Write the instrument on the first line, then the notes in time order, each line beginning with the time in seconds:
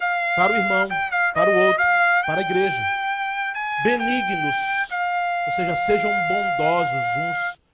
trumpet
0.00 F5
0.89 G5
1.11 F5
1.34 D#5
1.78 F5
2.22 G5
3.54 G#5
3.99 G5
4.89 F5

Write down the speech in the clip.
para o irmão, para o outro, para a igreja. Benignos, ou seja, sejam bondosos uns